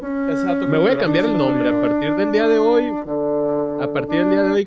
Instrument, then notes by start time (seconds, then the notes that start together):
bassoon
0.00 C#4
1.04 D4
3.05 D3
4.07 D4